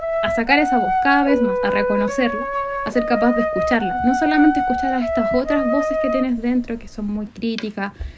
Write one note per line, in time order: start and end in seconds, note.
0.00 0.42 E5
0.45 1.26 F#5
1.26 2.07 B4
2.07 2.91 C#5
2.93 3.76 D#5
3.77 5.00 F#5
5.00 5.42 E5
5.44 6.27 D#5